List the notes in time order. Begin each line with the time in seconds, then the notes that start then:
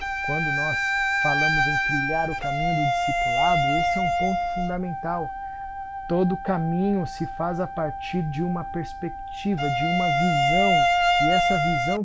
0.00 G5
2.41 F5
4.78 G5
9.57 F5